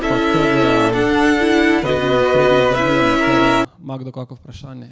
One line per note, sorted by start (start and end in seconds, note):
0.00 0.92 C#4
0.00 0.91 E4
0.00 1.81 A4
0.00 0.92 E5
0.92 1.38 D4
0.92 1.82 D4
0.92 1.84 F#5
1.40 1.84 E4
1.81 2.73 B3
1.81 2.74 F#4
1.81 3.17 B4
1.81 2.74 D#5
2.74 3.65 C#4
2.74 3.65 E4
2.74 3.65 E5
3.18 3.63 A#4